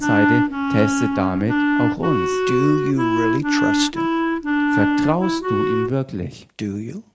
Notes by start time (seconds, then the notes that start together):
0.00 D4
0.49 C#4
1.46 D4
2.00 F#4
2.95 E4
3.41 D4
3.92 E4
4.42 D4
5.18 E4
5.41 F#4